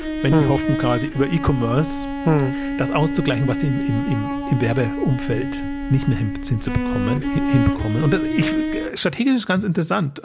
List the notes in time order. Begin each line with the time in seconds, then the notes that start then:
0.00 D#4
1.13 C#4
6.65 B3
7.22 C#4
7.78 D#4